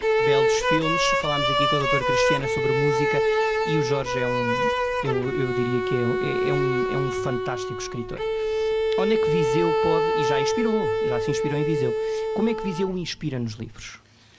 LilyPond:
\new Staff \with { instrumentName = "violin" } { \time 4/4 \tempo 4 = 149 a'4. b'8 cis''4 d''4~ | d''8 cis''8 b'4 a'2~ | a'2 b'2~ | b'8 a'16 g'16 fis'2.~ |
fis'1~ | fis'16 a'2.~ a'8.~ | a'1~ | a'1 | }